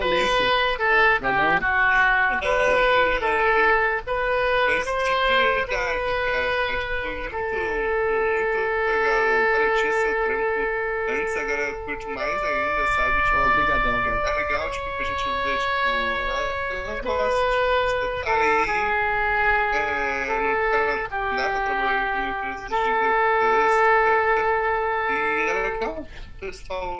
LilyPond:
\new Staff \with { instrumentName = "oboe" } { \time 4/4 \tempo 4 = 74 b'4 a'8 g'8 fis'4 b'4 | a'4 b'4 c''4 b'4~ | b'4 a'2.~ | a'2. d''4~ |
d''2 cis''2~ | cis''4 b'4. a'8 gis'4~ | gis'4 a'4 g'2 | a'1 | }